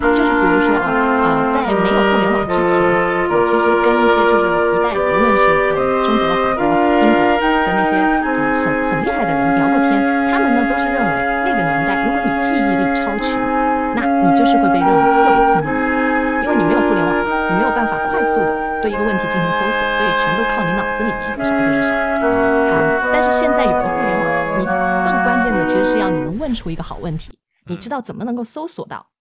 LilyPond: <<
  \new Staff \with { instrumentName = "flute" } { \time 4/4 \tempo 4 = 73 ais'4 c''4 dis''2 | d''2. dis''4 | f''4 g''4 gis''4 f''4~ | f''1 |
gis''4 f''4 g''4 gis''4~ | gis''4 g''2 gis''4~ | gis''2 e''2 | dis''4 cis''2 b'4 | }
  \new Staff \with { instrumentName = "oboe" } { \time 4/4 f'2 ais'4 a'4 | ais'2 d''4 c''4 | ais'2 gis'2~ | gis'1~ |
gis'2 ais'4 gis'4 | ais'2. c''4~ | c''2 gis'4 fis'4~ | fis'4 gis'4 fis'2 | }
  \new Staff \with { instrumentName = "clarinet" } { \time 4/4 d'4 c'4 g'4 f'4~ | f'2 g'2 | f'4 dis'2 cis'4~ | cis'1 |
dis'4 cis'2 dis'4 | f'4 dis'2.~ | dis'2 cis'2 | b4. ais16 gis16 ais4 dis'4 | }
  \new Staff \with { instrumentName = "bassoon" } { \time 4/4 ais4 a4 g4 f4 | ais2 b4 c'4 | d'4 dis'4 c'4 cis'4~ | cis'4 cis2 cis'4 |
c'4 cis'4 ais4 c'4 | d'4 dis'4 dis4 gis4~ | gis2 cis'4 ais4 | b4 e4 fis4 b,4 | }
>>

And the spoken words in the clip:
就是比如说哦，呃，在没有互联网之前，我其实跟一些就是老一代的，无论是呃中国、法国、英国的那些呃很很厉害的人聊过天，他们呢都是认为那个年代，如果你记忆力超群，那你就是会被认为特别聪明的人，因为你没有互联网嘛，你没有办法快速的对一个问题进行搜索，所以全都靠你脑子里面有啥就是啥。嗯，是。但是现在有了互联网，你更关键的其实是要你能问出一个好问题，你知道怎么能够搜索到。